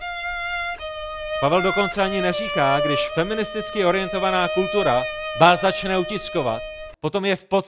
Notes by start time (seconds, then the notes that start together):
0.00 F5
0.79 D#5
1.55 F5
1.97 D#5
2.33 D5
3.07 D#5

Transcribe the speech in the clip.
Pavel dokonce ani neříká, když feministicky orientovaná kultura vás začne utiskovat, potom je v